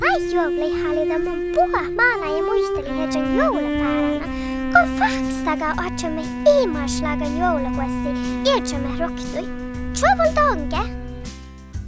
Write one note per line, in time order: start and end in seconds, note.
0.00 2.11 F4
2.11 2.81 G4
2.86 3.52 C4
3.52 4.23 D4
4.24 5.65 C4
5.65 11.28 B3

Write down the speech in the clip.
väikejuhlihallide mun puha maana ja muisteli hetken joulupäärana, kun fakstaga otsamme imaslagan joulukuessi iltsamme rohtui. Tjuvulta onke!